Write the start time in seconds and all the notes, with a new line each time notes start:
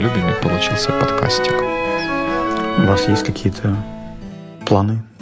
0.00 B3 B4 D#5 F#5
0.19 A4 C#5
0.40 C4 G#4 D#5 G#5
0.81 C#4 C#5 E5
1.22 D#4 F#4 B4 F#5
1.61 E4 G#5
1.84 D#4
2.05 C#4 C#5
2.28 B3
2.45 A3 F#5
2.88 B3 D#4 B4
3.06 A4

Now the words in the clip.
любим, и получился подкастик. У вас есть какие-то планы,